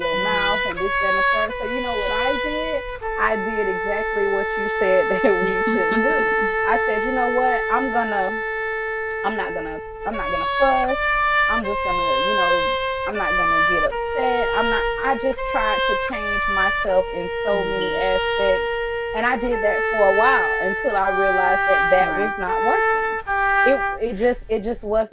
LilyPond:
\new Staff \with { instrumentName = "oboe" } { \time 4/4 \tempo 4 = 80 b'4 cis''4 b'2 | a'1~ | a'1~ | a'4. cis''4 d''4 c''8~ |
c''4. d''4 ais'4.~ | ais'8 c''4 d''4 ais'4.~ | ais'2 a'2 | g'2 a'4 g'4 | }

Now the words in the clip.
your mm-hmm. mouth and this, that, and the third. So you know what I did? I did exactly what you said that we shouldn't do. I said, you know what? I'm gonna, I'm not gonna, I'm not gonna fuss. I'm just gonna, you know, I'm not gonna get upset. I'm not. I just tried to change myself in so mm-hmm. many aspects, and I did that for a while until I realized that that right. was not working. It it just it just was